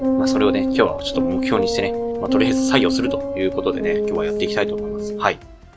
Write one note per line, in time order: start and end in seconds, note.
0.00 0.75 C4
0.76 1.14 C#4
1.14 1.52 C4
1.53 2.27 A#3
2.27 3.02 C4
3.04 3.78 C#4
3.78 5.26 G#3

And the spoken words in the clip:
まあそれをね、今日はちょっと目標にしてね、まあとりあえず作業するということでね、今日はやっていきたいと思います。はい。